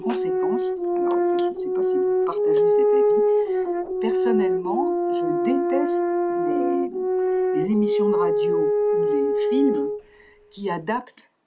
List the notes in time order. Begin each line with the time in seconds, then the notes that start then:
0.00 F#4
0.77 F4
1.55 F#4
2.31 G#4
3.45 F#4
3.65 F4
3.86 F#4
4.63 F4
6.91 F#4
7.71 G#4